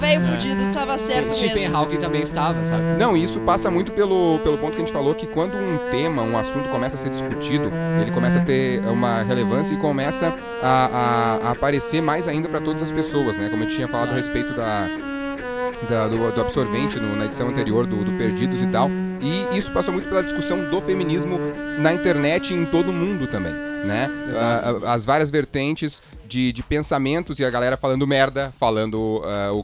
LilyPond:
\new Staff \with { instrumentName = "cello" } { \time 4/4 \tempo 4 = 78 f8 g8 a4 d4 e4 | a,4 a2 b4 | c'4 c8 d8 e8 f8 g4~ | g4 c'8 ais8 a4 ais4 |
dis4 dis'4 d'4 dis'8 cis'8 | b8 ais8 b8 gis8 cis'8 cis8 fis4~ | fis4 b8 cis'8 d'4 d4 | d'4 cis'4 d'2 | }